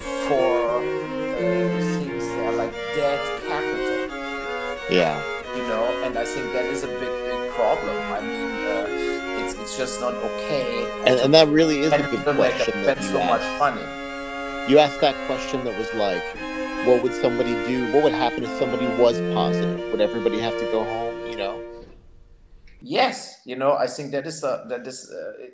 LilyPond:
<<
  \new Staff \with { instrumentName = "violin" } { \time 4/4 \tempo 4 = 88 cis''4 c''2 ais'4 | f''4 fis''4 f''4 fis''8 f''8 | dis''4 fis''4 dis''4 f''4 | fis''4 f''4 dis''2~ |
dis''4 f''4 g''4 gis''4 | f''2. g''4 | gis''4 f''4 g''4 f''4 | dis''4 d''2. | }
  \new Staff \with { instrumentName = "violin" } { \time 4/4 c''8 ais'4. a'4 f'4 | d''4 ais'8 c''8 cis''2 | b'4 ais'4 b'2 | ais'4 gis'8 ais'8 c''2~ |
c''4 cis''2 dis''4 | cis''1 | c''4 ais'2 c''4 | a'4 ais'2. | }
  \new Staff \with { instrumentName = "viola" } { \time 4/4 cis'8 f'8 fis'8 c'8 f'8 dis'8 cis'4 | ais'8 gis'8 fis'4 gis'4 ais'8 gis'8 | fis'2. gis'4 | cis'8 dis'8 f'8 fis'8 gis'2~ |
gis'2 ais'4 gis'4~ | gis'2. ais'4 | dis'4 f'4 dis'4 c'4 | f'1 | }
  \new Staff \with { instrumentName = "cello" } { \time 4/4 ais4 dis4 f4 ais,4 | ais4 dis'4 cis'8 b8 ais4 | b8 cis'8 dis'8 cis'8 b4 ais8 gis8 | ais8 c'8 cis'4 gis2~ |
gis4 cis'4 c'8 ais8 c'4 | cis'2 c'4 ais4 | c'4 d'4 dis'4 a4 | f4 ais2. | }
>>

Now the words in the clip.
for uh, things that are like dead capital. Yeah. You know, and I think that is a big, big problem. I mean, uh, it's it's just not okay. And, and that really is a good question that you so asked. much money. You asked that question that was like, what would somebody do? What would happen if somebody was positive? Would everybody have to go home? You know. Yes, you know, I think that is a, that is uh,